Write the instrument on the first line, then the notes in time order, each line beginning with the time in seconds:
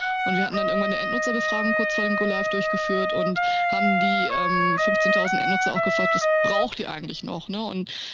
trumpet
0.00 F#5
0.52 D#5
3.35 F5
4.29 C#5
4.77 D#5
5.24 F#5
5.74 E5
6.21 D#5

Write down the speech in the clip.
Und wir hatten dann irgendwann eine Endnutzerbefragung kurz vor dem Go Live durchgeführt und haben die ähm, 15.000 Endnutzer auch gefragt, was braucht ihr eigentlich noch? Ne? Und